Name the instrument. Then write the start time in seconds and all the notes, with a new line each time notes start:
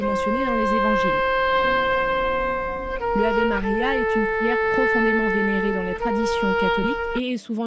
oboe
0.00 C5
3.00 A#4
3.63 A4
5.99 A#4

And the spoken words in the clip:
mentionné dans les évangiles. Le Ave Maria est une prière profondément vénérée dans les traditions catholiques et est souvent